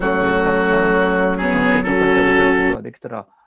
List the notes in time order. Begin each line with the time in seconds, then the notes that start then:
0.00 F#3 A3 C#4 F#4
1.37 B3 G#4
1.83 C#4 F#4 A4